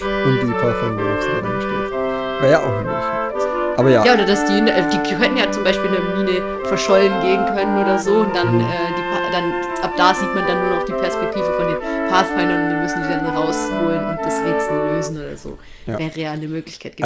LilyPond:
<<
  \new Staff \with { instrumentName = "flute" } { \time 4/4 \tempo 4 = 127 d''1 | e''2 c''4 d''4 | e''8 f''16 g''16 fis''2 d''4~ | d''2 e''4 f''4 |
g''4 a''2.~ | a''2 g''4 e''4 | d''4 e''4 fis''2~ | fis''4 e''4. d''4. | }
  \new Staff \with { instrumentName = "oboe" } { \time 4/4 b'4 a'8 b'8 c''4 b'4 | c''2 e'4 d'4 | a'2. b'4~ | b'2 c''2 |
ais'4 a'8 ais'8 c''2~ | c''4 d''2 c''4 | b'4 a'2. | b'2 a'2 | }
  \new Staff \with { instrumentName = "clarinet" } { \time 4/4 g'4 a'4 g'8 fis'8 g'4~ | g'2 a'4 g'8 f'8 | e'8 cis'8 d'2. | g'2. c'4 |
d'8 e'8 f'2.~ | f'2 g'2 | fis'4 e'4 d'2~ | d'2 cis'4 fis'4 | }
  \new Staff \with { instrumentName = "bassoon" } { \time 4/4 g4 fis4 d4 g4 | c4 c'8 b8 a4 b4 | cis'8 a8 d'4 d4 g4~ | g2 c'8 ais8 a4 |
g4 f2. | f'8 e'8 d'8 c'8 b4 c'8 a8 | b4 cis'4 d'4. cis'8 | b8 a8 g4 a4 d4 | }
>>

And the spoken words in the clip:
und die Pathfinder dann auf sich allein gestellt sind. Wäre ja auch eine Möglichkeit gewesen. Aber ja. Ja, oder dass die, äh, die könnten ja zum Beispiel in der Mine verschollen gehen können oder so und dann, mhm. äh, die, dann, ab da sieht man dann nur noch die Perspektive von den Pathfindern und die müssen die dann rausholen und das Rätsel lösen oder so. Ja. Wäre ja eine Möglichkeit gewesen.